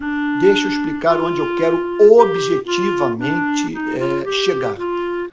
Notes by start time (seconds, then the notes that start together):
0.00 D4
1.06 F4
2.15 G4
2.64 F4
3.16 D4
3.71 D#4
3.97 F4
4.23 G4
4.76 F4